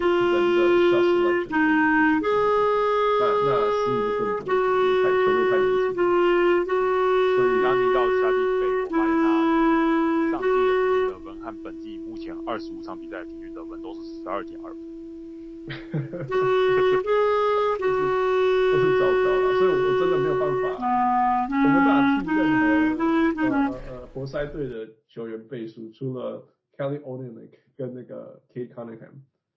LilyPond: \new Staff \with { instrumentName = "clarinet" } { \time 4/4 \tempo 4 = 81 f'2 dis'4 gis'4~ | gis'2 fis'2 | f'4 fis'2. | e'2 fis'4 e'4~ |
e'1~ | e'2 fis'4 gis'4 | fis'1 | b4 cis'4 dis'4 e'8 dis'16 cis'16 | }